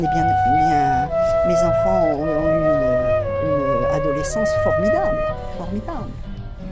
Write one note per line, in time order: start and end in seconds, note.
0.00 1.07 F#5
1.08 2.15 E5
2.17 3.22 D#5
3.22 4.29 C#5
4.29 5.36 D#5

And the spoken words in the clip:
ai bien, bien. Mes enfants ont, ont eu une, une adolescence formidable, formidable.